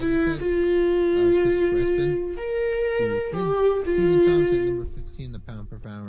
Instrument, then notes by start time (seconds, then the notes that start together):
viola
0.00 E4
0.39 F4
2.37 A#4
3.33 G4
3.85 F4